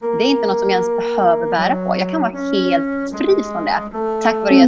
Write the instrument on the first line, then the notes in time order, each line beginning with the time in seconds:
bassoon
0.01 A#3
1.57 F#3
2.32 C#4
3.12 G#3
3.92 A3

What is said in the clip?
Det är inte något som jag ens behöver bära på. Jag kan vara helt fri från det. Tack vare mm.